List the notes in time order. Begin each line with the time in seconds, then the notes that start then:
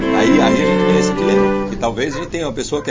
0.00 A3 C4 E4 C5
0.30 G3
0.58 F#3 D4 A4
1.14 G3 G4 B4